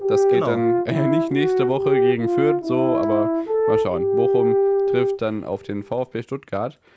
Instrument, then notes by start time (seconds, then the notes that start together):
horn
0.00 G4
0.45 F4
0.86 E4
1.30 F#4
1.74 G4
2.19 F4
2.61 E4
3.46 A4
3.90 G4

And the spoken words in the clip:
Das geht genau. dann äh, nicht nächste Woche gegen Fürth so, aber mal schauen. Bochum trifft dann auf den VfB Stuttgart.